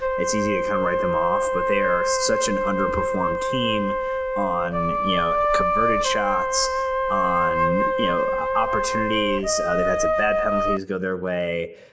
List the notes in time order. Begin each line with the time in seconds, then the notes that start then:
0.00 C5
4.71 D5
6.04 C5
9.42 D#5